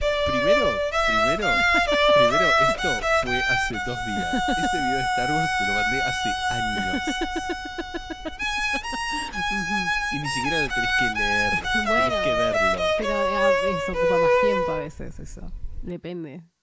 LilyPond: \new Staff \with { instrumentName = "violin" } { \time 4/4 \tempo 4 = 129 d''2 e''4 f''4 | d''4 e''4 fis''8 e''8 g''4 | fis''1~ | fis''1~ |
fis''2 gis''4 ais''4 | gis''2 ais''8 gis''8 fis''4 | gis''4 fis''8 e''8 dis''4 e''8 dis''8 | cis''2 b'2 | }